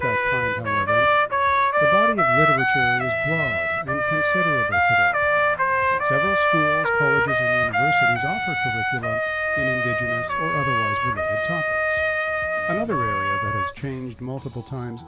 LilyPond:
\new Staff \with { instrumentName = "trumpet" } { \time 4/4 \tempo 4 = 140 b'4. cis''8 d''4 cis''4 | d''4 e''4 fis''4 e''4~ | e''4 d''2 f''4 | d''4 c''4 d''2 |
ais'4 dis''4 f''4 fis''4~ | fis''4 dis''2. | cis''2 dis''2~ | dis''2 cis''2 | }